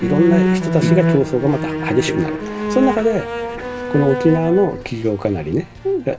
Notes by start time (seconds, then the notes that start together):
0.00 F#3
0.59 E3
1.19 D#3
2.39 G#3
2.99 A#3
3.60 B3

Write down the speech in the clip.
いろんな人たちが競争がまた激しくなる、その中でこの沖縄の企業家なりね